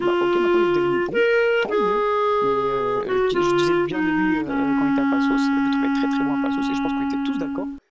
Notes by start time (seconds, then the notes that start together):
0.00 F4
1.11 A#4
1.68 G#4
3.06 F#4
3.32 F4
3.89 D#4
4.45 C#4